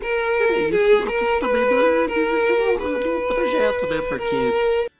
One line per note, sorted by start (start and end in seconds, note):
0.02 0.71 A#4
0.71 1.06 G#4
1.07 1.41 A#4
1.41 2.07 B4
2.07 2.77 A#4
2.79 4.18 B4
4.18 4.87 A#4